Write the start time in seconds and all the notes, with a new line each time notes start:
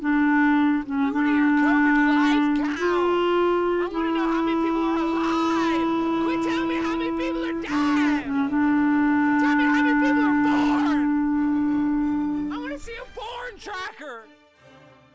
0.00 D4
0.85 C#4
1.12 D4
2.78 F4
3.91 E4
7.66 D4
8.23 C#4
8.48 D4